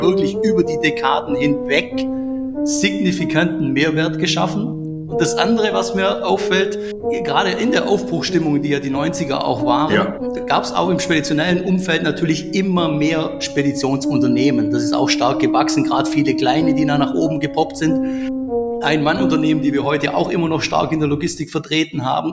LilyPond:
\new Staff \with { instrumentName = "tuba" } { \time 4/4 \tempo 4 = 94 g8 a8 ais4 b4 c'4 | d'4 dis'4 dis2 | ais2 gis4 ais4 | b4 fis4 cis'4 d'8 cis'8 |
b4 cis'4 fis2 | cis'2 d'2 | dis'2 c'4 cis'4 | c'4 ais4 c'4 cis'4 | }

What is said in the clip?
wirklich über die Dekaden hinweg signifikanten Mehrwert geschaffen? Und das andere, was mir auffällt, gerade in der Aufbruchstimmung, die ja die 90er auch waren, ja. gab es auch im speditionellen Umfeld natürlich immer mehr Speditionsunternehmen. Das ist auch stark gewachsen, gerade viele kleine, die da nach oben gepoppt sind. Ein-Mann-Unternehmen, die wir heute auch immer noch stark in der Logistik vertreten haben.